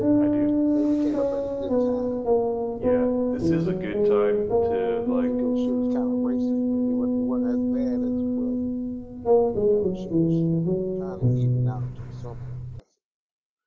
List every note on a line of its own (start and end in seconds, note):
0.00 1.12 D4
1.13 1.69 C#4
1.69 2.25 B3
2.25 2.81 A#3
2.83 3.39 B3
3.41 3.64 E3
3.64 3.92 F#3
3.92 4.48 G#3
4.49 5.04 A#3
5.04 9.25 B3
9.25 9.53 A#3
9.55 9.82 G#3
9.82 10.10 F#3
10.10 10.65 E3
10.65 11.21 F#3
11.21 11.78 B2